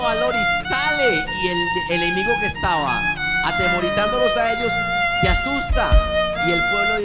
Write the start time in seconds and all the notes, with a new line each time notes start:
0.00 D#5
0.30 F5
0.64 F#5
1.26 A#5
1.90 G#5
2.54 A#5
2.87 G#5
3.16 F#5
3.48 F5
3.80 D#5
4.44 F5
5.72 D#5
6.35 F5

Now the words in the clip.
valor y sale y el, el enemigo que estaba atemorizándolos a ellos se asusta y el pueblo de